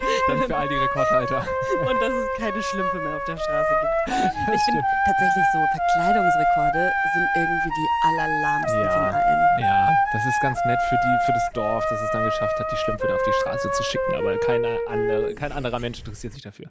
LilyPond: \new Staff \with { instrumentName = "flute" } { \time 4/4 \tempo 4 = 125 c''4 cis''4 dis''8 cis''8 c''4~ | c''4 cis''2 dis''4 | e''8 fis''8 gis''4 g''2 | f''2 g''2 |
ais''4 gis''4 dis''4 f''4 | g''4 gis''4 f''2 | dis''2. c''4 | cis''4 c''8 ais'4. gis'4 | }